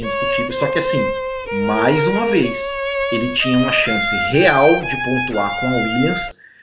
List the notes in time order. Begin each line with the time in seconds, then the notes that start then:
0.02 C#5
0.49 C5
1.46 A#4
2.41 C#5
3.39 D#5
3.85 F5
4.33 G5
4.82 G#5
5.33 F5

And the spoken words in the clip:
indiscutível. Só que assim, mais uma vez, ele tinha uma chance real de pontuar com a Williams